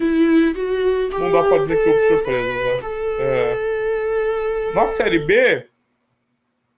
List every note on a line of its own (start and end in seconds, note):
0.00 0.54 E4
0.54 1.10 F#4
1.11 1.67 G4
1.69 2.25 A4
2.25 2.81 B4
2.81 5.33 A4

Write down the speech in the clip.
Não dá para dizer que houve surpresas, né? É... Na Série B,